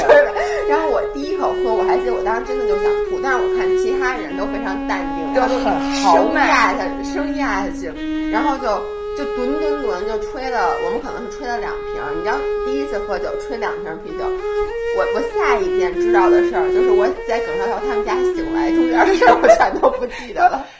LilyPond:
\new Staff \with { instrumentName = "viola" } { \time 4/4 \tempo 4 = 98 gis'2 fis'2 | gis'4 fis'4.~ fis'16 dis'16 cis'4~ | cis'1~ | cis'4 dis'4 gis'2~ |
gis'4 ais'4 gis'2~ | gis'2. fis'8 gis'8 | ais'4 gis'8 fis'8 f'4 fis'4 | ais'4 gis'8 fis'8 e'2 | }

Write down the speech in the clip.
对。然后我第一口喝，我还记得我当时真的就想吐，但是我看其他人都非常淡定，然后很生压下生压下去，然后就就吨吨吨就吹了，我们可能是吹了两瓶。你知道第一次喝酒吹两瓶啤酒。我我下一件知道的事儿就是我在耿少涛他们家醒来，中间的事儿我全都不记得了。